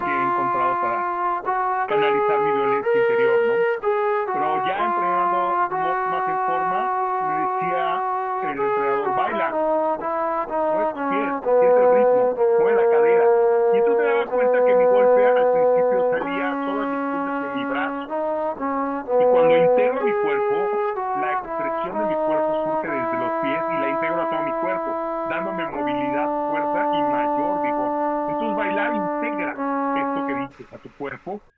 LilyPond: \new Staff \with { instrumentName = "trombone" } { \time 4/4 \tempo 4 = 63 f'4. fis'8 gis'4 ais'4 | gis'8 fis'8 f'4 fis'2~ | fis'4 gis'8 fis'16 e'16 dis'8 e'8 dis'8 cis'8 | b4 ais2 b4~ |
b4 cis'2 dis'8 cis'8 | b4 gis'4 fis'8 e'8 dis'4 | e'2. d'4~ | d'2. cis'4 | }